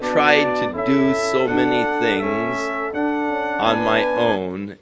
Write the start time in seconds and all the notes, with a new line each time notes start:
0.00 B3 D4 F#4 D5
0.72 C#4 E4 A4 E5
1.46 D4 F#5
2.18 A3 C#4 E5
2.93 D4 F#5
3.28 C#4
3.64 B3 B4 G#5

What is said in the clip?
tried to do so many things on my own